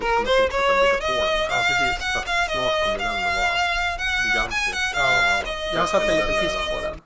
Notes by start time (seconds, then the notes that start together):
0.00 A#4
0.25 C5
0.50 C#5
1.00 D#5
1.49 F5
2.00 F#5
2.26 F5
2.48 D#5
2.98 F5
3.98 F#5
4.50 G#5
4.72 F#5
4.93 F5
5.45 D#5